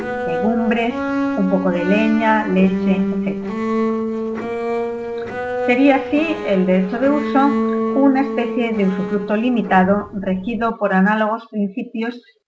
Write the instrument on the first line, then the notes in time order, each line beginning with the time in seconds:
double bass
0.00 B3
0.88 C#4
1.71 D4
2.63 G3
3.49 A3
4.40 A#3
5.29 B3
6.16 G#3
7.04 A3
8.77 G#3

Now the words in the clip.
legumbres, un poco de leña, leche, etc. Sería así el derecho de uso una especie de usufructo limitado regido por análogos principios